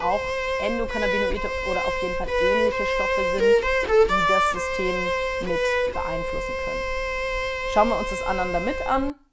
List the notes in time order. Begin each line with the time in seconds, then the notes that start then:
0.00 C5
0.88 B4
1.35 C5
2.27 B4
2.71 C5
3.39 A#4
3.62 C5
3.87 A4
4.08 D5
4.54 C5
5.46 B4
5.93 C5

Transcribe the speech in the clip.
auch Endokannabinoide oder auf jeden Fall ähnliche Stoffe sind, die das System mit beeinflussen können. Schauen wir uns das Ananda mit an.